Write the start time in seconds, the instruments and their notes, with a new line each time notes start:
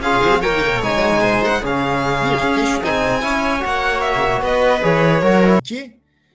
0.00 cello C#4, trombone F4, viola G#4, violin F5
0.23 cello C4
0.41 cello A#3, trombone A#4, viola C#5, violin G5
0.81 cello G#3, trombone D#4, violin G#5
1.22 viola C5
1.44 violin F#5
1.60 cello C#3, trombone C#4, viola G#4, violin F5
2.42 cello C#4
2.83 cello C4, trombone D#4, violin G#5
3.21 cello C#4, trombone E4, viola C#5
3.60 cello A#3, trombone F#4, violin F#5
4.00 violin E5
4.41 cello B3, viola B4, violin D#5
4.82 cello E3, trombone G#4, violin C#5
5.22 cello F#3, trombone F#4, viola A#4
5.44 trombone E4